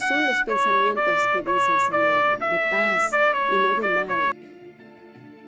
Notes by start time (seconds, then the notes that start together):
0.00 F#5
0.48 C#5
0.95 D5
1.46 C#5
1.91 D5
2.40 E5
3.11 D5
3.33 C#5
3.82 D5
4.08 C#5